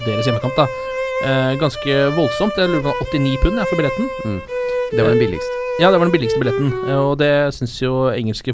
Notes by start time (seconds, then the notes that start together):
0.00 D5
0.41 C5
1.73 D5
2.63 C5
2.82 B4
3.04 C5
4.48 B4
4.90 A4
5.33 B4
6.21 A4
6.43 G4
6.68 F#4